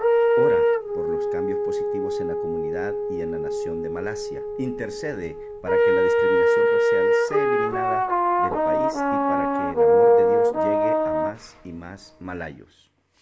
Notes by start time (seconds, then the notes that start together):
0.00 A#4
0.80 G#4
5.66 A#4
7.30 G#4
7.71 F#4
8.09 F4
8.53 D#4
8.93 C#4
9.73 A#3
10.53 D#4